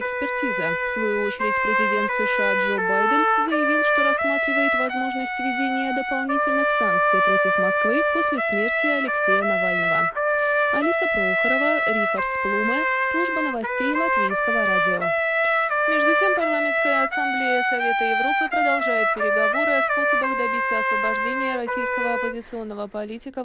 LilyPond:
\new Staff \with { instrumentName = "trumpet" } { \time 4/4 \tempo 4 = 86 b'2 c''4 b'4 | a'4 d''4 e''4 fis''4~ | fis''4 d''2. | e''4 d''8 e''4 d''4 e''8~ |
e''4. c''2 b'8 | c''8 d''4 e''4 d''4 e''8~ | e''8 fis''4 g''4 f''8 e''8 d''8 | e''8 d''8 c''2 b'4 | }